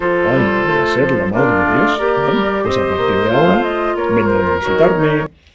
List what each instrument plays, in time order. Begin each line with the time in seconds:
0.00 bassoon F3, clarinet F4, oboe A4, flute C5
0.34 bassoon G3
0.66 bassoon A3
1.00 bassoon F3
1.32 bassoon A#3, clarinet D4, oboe F4, flute D5
1.64 bassoon A3
1.97 bassoon A#3, clarinet G4, oboe A#4
2.32 bassoon G3
2.64 bassoon C4, oboe C5, flute D#5
2.97 bassoon A#3
3.27 bassoon A3, clarinet F4, flute F5
3.63 flute D#5
3.94 bassoon A#3, oboe A#4, flute C#5
4.26 flute C5
4.60 bassoon D#3, clarinet F#4, flute C#5
4.95 clarinet D#4